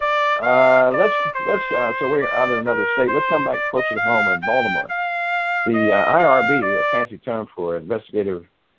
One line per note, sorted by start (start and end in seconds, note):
0.00 0.42 D5
0.42 0.86 F5
0.90 1.34 D5
1.34 2.20 C5
2.20 2.65 D5
2.66 3.07 A#4
3.07 3.51 C5
3.52 3.74 D5
3.75 3.95 D#5
3.95 4.40 F5
4.41 4.85 G5
4.88 5.72 F5
5.72 6.16 D#5
6.17 6.61 F5
6.61 7.05 D5